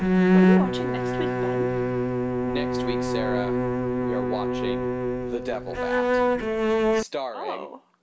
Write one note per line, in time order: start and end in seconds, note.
0.00 0.63 F#3
0.63 5.74 B2
5.75 6.39 B3
6.40 7.03 A3